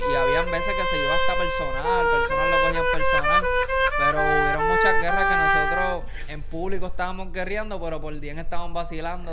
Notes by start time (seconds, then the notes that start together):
0.00 B4
0.45 C5
1.83 A#4
2.29 C5
2.73 B4
2.98 C5
3.22 D5
3.42 B4
3.68 C5
3.90 D5
4.15 G4
4.57 A4
5.07 G4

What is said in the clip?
Y habían veces que se llevaba hasta personal, personas lo cogían personal. Pero hubieron muchas guerras que nosotros en público estábamos guerreando, pero por día estaban vacilando.